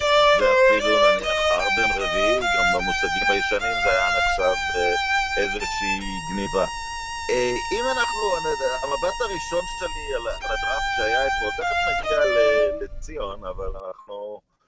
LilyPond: \new Staff \with { instrumentName = "violin" } { \time 4/4 \tempo 4 = 150 d''4 c''4 d''4 dis''4 | g''4 dis''4 f''4 g''4~ | g''4 f''2 g''4~ | g''2 a''4 ais''4~ |
ais''1~ | ais''1~ | ais''2 g''2~ | g''4 f''4 dis''8 d''4. | }